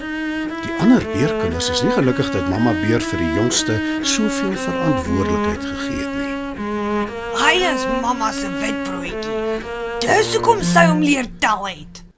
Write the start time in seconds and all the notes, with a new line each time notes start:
0.00 D#4
0.49 E4
1.02 A3
1.52 B3
2.04 C#4
2.55 D#4
3.01 E4
3.56 D#4
4.02 C#4
4.54 C4
5.05 G#3
5.55 C#4
6.57 G#3
7.08 A#3
7.59 C4
8.04 C#4
9.10 A3
9.61 A#3
10.08 A#2
10.60 F3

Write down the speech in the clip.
Die ander beerkinders is nie gelukkig dat mamma beer vir die jongste soveel verantwoordelikheid gegee het nie. Hy is mamma se witbroodjie. Dis hoekom sy hom leer tel het.